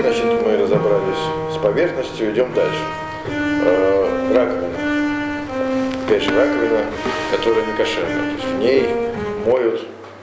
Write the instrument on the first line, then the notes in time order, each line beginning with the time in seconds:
double bass
0.00 A#3
0.74 D#3
2.52 D#4
3.28 D4
4.00 C4
4.75 D4
5.47 C4
6.19 D4
6.94 D#4
8.06 D4
8.38 C4
8.78 A#3
9.15 G#3